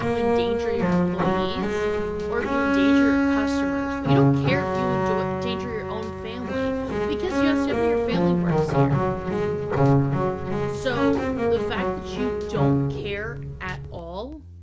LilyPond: \new Staff \with { instrumentName = "double bass" } { \time 4/4 \tempo 4 = 148 ais2 f4 fis4 | gis2 cis'2~ | cis'2 cis4 fis4~ | fis1 |
c'4 gis4 cis'4 ais4 | f4 dis8 cis8 fis4 gis4 | cis4 fis4 gis4 cis'8 c'8 | ais8 gis8 fis4 gis4 cis4 | }